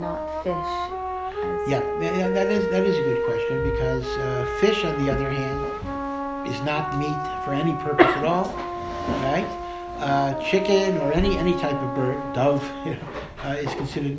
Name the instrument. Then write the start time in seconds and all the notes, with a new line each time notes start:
trombone
0.00 D#4
0.45 F4
0.89 F#4
1.34 G#4
2.22 A#4
4.02 G#4
5.82 C#4
6.72 F#4
8.52 F4
10.29 D#4
11.18 C#4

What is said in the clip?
not fish? As Yeah, tha- yeah, that is, that is a good question because uh, fish, on the other hand, is not meat for any purpose at all, right? Uh, chicken or any, any type of bird, dove, you know, uh, is considered